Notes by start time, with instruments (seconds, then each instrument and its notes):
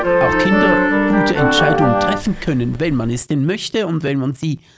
0.00 bassoon F3, clarinet F4, oboe A4, flute C5
0.27 clarinet D#4
0.49 bassoon F#3, clarinet D4, flute D5
0.68 flute C5
0.89 bassoon G3, flute A#4
1.11 oboe G4
1.32 bassoon D3, clarinet C4, oboe F#4, flute A4
1.55 clarinet A#3, flute G4
1.79 bassoon G2, oboe D4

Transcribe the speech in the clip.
auch Kinder gute Entscheidungen treffen können, wenn man es denn möchte und wenn man sie